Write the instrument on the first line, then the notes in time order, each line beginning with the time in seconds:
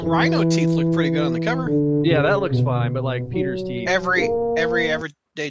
tuba
0.02 E3
1.65 D3
2.09 C#3
2.51 B2
3.32 F#3
4.19 A#3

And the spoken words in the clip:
rhino teeth look pretty good on the cover. Yeah, that looks fine, but like Peter's teeth. Every every everyday